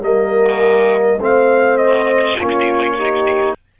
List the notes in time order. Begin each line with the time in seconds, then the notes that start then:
0.00 G3 A#3 A#4 D#5
1.19 A3 C4 C5 F5
1.77 D#5
2.35 A#3 F4 C#5
2.41 C#4
2.97 D#4 G4